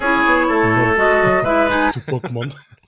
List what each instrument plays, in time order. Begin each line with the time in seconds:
0.00 bassoon C#4, clarinet E4, oboe G#4, flute C#5
0.26 bassoon B3
0.48 bassoon A3, oboe A4
0.95 bassoon G#3, clarinet F#4, flute D#5
1.22 bassoon F#3
1.43 bassoon G#3, clarinet E4, oboe B4, flute E5
1.69 clarinet D#4, flute G#5